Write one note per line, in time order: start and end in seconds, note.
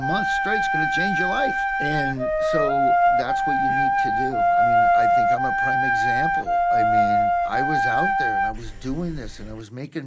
0.00 2.14 G5
2.16 2.68 D#5
2.68 3.22 F5
3.25 4.31 G5
4.31 5.36 F5
5.36 6.43 G5
6.44 7.49 F5
7.49 8.56 G5